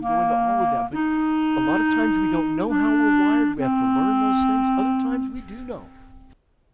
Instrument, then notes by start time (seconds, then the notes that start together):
clarinet
0.00 A#3
0.92 D#4
2.67 D4
3.56 C4